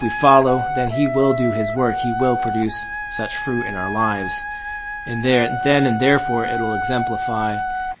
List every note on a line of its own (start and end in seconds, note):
0.00 0.43 G#5
0.45 0.89 F#5
0.89 1.76 E5
1.76 2.64 F#5
2.66 5.28 G#5
5.28 7.93 F#5